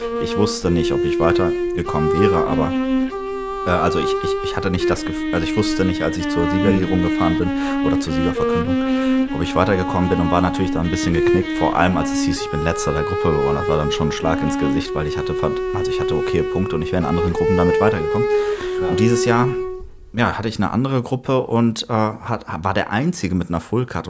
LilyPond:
\new Staff \with { instrumentName = "viola" } { \time 4/4 \tempo 4 = 97 ais4 f'2 g'4 | c'4 g'2~ g'8. f'16 | dis'2 d'4 dis'4 | cis'4 c'8 ais8 c'4 cis'4~ |
cis'4. dis'8 f'8 dis'8 cis'4 | gis'2. cis'4 | fis'2.~ fis'8 gis'8 | a'4 gis'4 fis'2 | }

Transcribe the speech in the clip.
Ich wusste nicht, ob ich weitergekommen wäre, aber äh, also ich, ich, ich hatte nicht das Gefühl, also ich wusste nicht, als ich zur Siegerehrung mhm. gefahren bin oder zur Siegerverkündung, ob ich weitergekommen bin und war natürlich da ein bisschen geknickt, vor allem als es hieß, ich bin letzter der Gruppe geworden. Das war dann schon ein Schlag ins Gesicht, weil ich hatte, also ich hatte okay Punkte und ich wäre in anderen Gruppen damit weitergekommen. Ja. Und dieses Jahr ja, hatte ich eine andere Gruppe und äh, hat, war der Einzige mit einer Fullcard